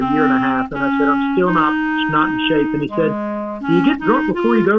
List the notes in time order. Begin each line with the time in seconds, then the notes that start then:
0.00 C4
0.72 C#4
1.44 D#4
2.88 G#3
3.60 C#4
3.98 D#4
4.33 F4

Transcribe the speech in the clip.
a year and a half, and I said, "I'm still not not in shape." And he said, "Do you get drunk before you go